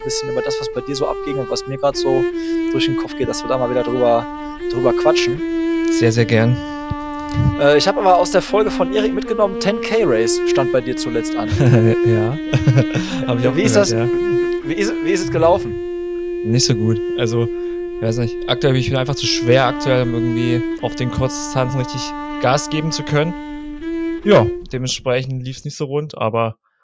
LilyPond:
\new Staff \with { instrumentName = "viola" } { \time 4/4 \tempo 4 = 78 a'4 g'4. f'8 e'4 | d'2 f'4 e'4 | d'2. c'4 | ais4 f'4 dis'4 f'4 |
dis'4 c'4 f'4 e'4 | f'1~ | f'4 e'8 d'8 e'4 d'4~ | d'2. e'8 f'8 | }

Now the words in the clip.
bisschen über das, was bei dir so abging und was mir gerade so durch den Kopf geht, dass wir da mal wieder drüber drüber quatschen. Sehr, sehr gern. Äh, ich habe aber aus der Folge von Erik mitgenommen, 10K Race stand bei dir zuletzt an. ja, habe ich auch wie gehört, ist das, ja. wie, ist, wie ist es gelaufen? Nicht so gut. Also, ich weiß nicht, aktuell bin ich einfach zu schwer, aktuell um irgendwie auf den Kurzdistanzen richtig Gas geben zu können. Ja, dementsprechend lief es nicht so rund, aber